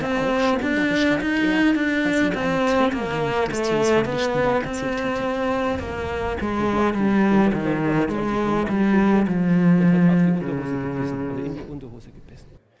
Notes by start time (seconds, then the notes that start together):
0.00 C4
0.62 D4
1.20 D#4
1.75 D4
2.34 C4
2.92 A#3
3.51 A3
4.04 B3
4.64 C4
5.79 A#3
6.40 G#3
6.93 G3
7.53 D#3
8.08 G#3
8.69 G3
9.27 F3
10.41 C#3